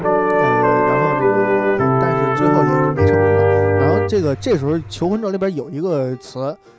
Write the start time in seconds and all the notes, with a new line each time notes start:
0.00 F#3 D4 A4 D5
0.62 C5
1.18 G3 G4 B4
1.77 C3 E4 A4
2.35 D3 D4 F#4
2.65 C4
2.94 G2 A#3 D4 G4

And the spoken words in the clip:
呃，然后那个，但是最后也是没成功嘛。然后这个这时候求婚者里边有一个词，